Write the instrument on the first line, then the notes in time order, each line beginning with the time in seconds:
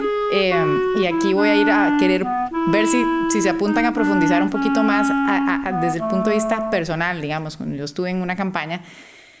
clarinet
0.00 G#4
0.48 F#4
1.07 E4
1.33 D4
2.20 B3
2.50 E4
3.63 D#4
3.93 D4
4.50 C#4
5.66 B3
5.97 A3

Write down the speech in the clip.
Eh, y aquí voy a ir a querer ver si, si se apuntan a profundizar un poquito más desde el punto de vista personal, digamos, cuando yo estuve en una campaña